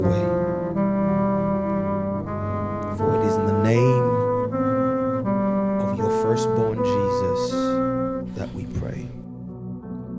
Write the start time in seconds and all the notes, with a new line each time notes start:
0.00 F3
0.74 G3
2.24 G#3
2.97 A3
3.73 B3
4.50 C4
5.23 G3
5.96 A3
6.75 B3
7.48 C4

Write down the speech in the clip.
way. For it is in the name of your firstborn Jesus that we pray.